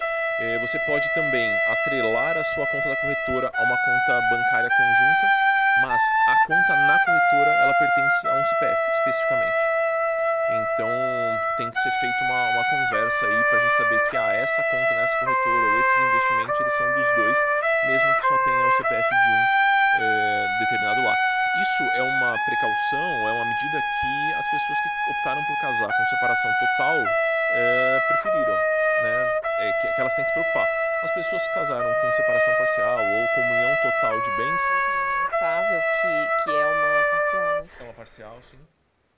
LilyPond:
\new Staff \with { instrumentName = "trumpet" } { \time 4/4 \tempo 4 = 51 e''2. fis''4 | g''4 a''8 g''8 f''4 e''4~ | e''2 fis''4 d''4 | e''4 c''4 d''4 e''8 c''8 |
e''16 g''8. fis''2 gis''4~ | gis''2 fis''4 e''4 | dis''4 e''2 dis''4 | e''4 cis''4 e''4 d''4 | }